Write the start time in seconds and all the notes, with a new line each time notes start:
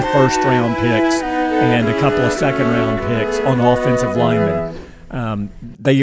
0.00 D#4 F#4 C5 A5
0.30 B4
0.62 E4 G#5
1.19 B3 D#4 F#5
1.49 A4
1.79 C#4 E4 G#4 E5
2.07 B3 D4
2.37 A3 C#4 F#4
2.99 G#3 B3
3.12 G#4
3.22 A3
3.58 B3 F#4 D#5
4.13 E3 G#4 E5